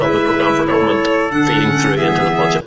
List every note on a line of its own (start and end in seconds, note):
0.00 0.68 G#3
0.00 1.30 E4
0.00 0.67 B4
0.00 0.65 E5
0.66 1.32 A3
0.66 1.97 A4
0.66 1.31 C#5
1.30 1.97 D3
1.30 1.62 D4
1.30 1.96 F#5
1.63 1.95 C#4
1.96 2.61 E3
1.96 2.61 B3
1.96 2.61 G#4
1.96 2.61 E5